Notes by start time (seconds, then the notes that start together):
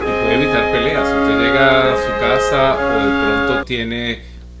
0.00 C4 G#4 D#5 G#5
0.93 C#4 F5
1.39 C#5
1.81 G#3 C5 D#5
2.73 C#4 C#5 F5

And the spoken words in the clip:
Y puede evitar peleas usted llega a su casa o de pronto tiene,